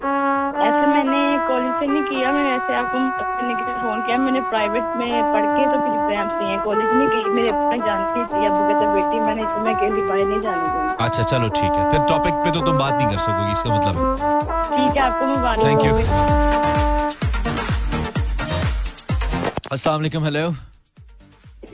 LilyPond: \new Staff \with { instrumentName = "trombone" } { \time 4/4 \tempo 4 = 112 cis'4 d'4 e'4. g'8 | fis'1~ | fis'8 e'4 d'2 e'8~ | e'8 a'4 g'8 d'8 e'4 d'8~ |
d'4. e'8 fis'8 g'4 fis'8~ | fis'8 e'4 d'2 c'8 | d'8 e'4 d'8 c'8 d'8 e'8 d'8 | e'4 a4 d'2 | }